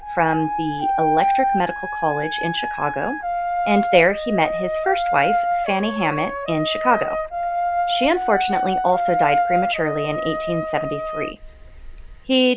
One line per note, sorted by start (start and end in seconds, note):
0.00 0.80 G#5
0.80 1.61 G5
1.61 3.21 G#5
3.21 4.02 F5
4.07 4.84 D#5
4.84 5.65 F5
5.65 6.45 C#5
6.45 7.26 D#5
7.29 8.10 F5
8.12 8.92 F#5
8.92 9.73 F5
9.73 11.35 D#5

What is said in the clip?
from the Eclectic Medical College in Chicago, and there he met his first wife, Fanny Hammett, in Chicago. She unfortunately also died prematurely in 1873. He